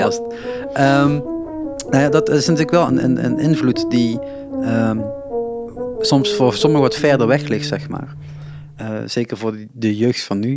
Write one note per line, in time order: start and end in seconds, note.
0.00 0.41 A#3
0.43 0.61 B3
0.61 0.81 C#4
0.83 1.04 D#4
1.04 1.24 B3
1.24 1.45 E4
1.45 1.63 D#4
1.63 1.84 C#4
1.87 2.05 B3
2.05 2.45 A3
2.45 2.86 B3
2.89 3.27 E3
3.27 3.68 D#4
3.73 4.12 E4
4.12 4.50 C#4
4.50 4.91 C4
4.96 5.30 C#4
5.30 5.71 A#3
5.76 5.95 B3
5.95 6.15 A3
6.16 6.57 G#3
6.59 6.96 A3
6.96 7.78 D3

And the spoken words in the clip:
was het. Um, nou ja, dat is natuurlijk wel een, een, een invloed die... Um, soms voor sommigen wat verder weg ligt, zeg maar. Uh, zeker voor de jeugd van nu.